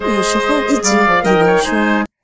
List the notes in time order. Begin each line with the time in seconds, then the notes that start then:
0.00 G#3 G#4 C5 D#5
0.82 G3 D5 F5
1.06 F3
1.21 D#3 A#4 D#5 G5
1.47 C#5
1.63 G#3 D#4 C5 G#5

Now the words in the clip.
有时候一直以为说，